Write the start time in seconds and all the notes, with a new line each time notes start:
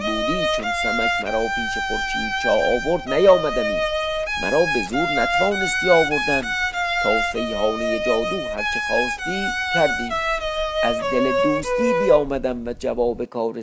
0.00 D#5
0.62 F5
1.26 G5
3.06 D#5
4.26 G#5
4.93 F5
5.51 F#5
6.11 G#5
6.43 F#5
6.73 F5
7.35 D#5
8.57 G#5
9.18 F#5
10.09 E5
10.40 D#5
11.01 C#5
11.63 B4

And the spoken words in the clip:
بودی چون سمک مرا پیش خورشید چا آورد نیامدمی. مرا به زور نتوانستی آوردن. تا سیحانه جادو هرچه خواستی کردی. از دل دوستی بیامدم و جواب کار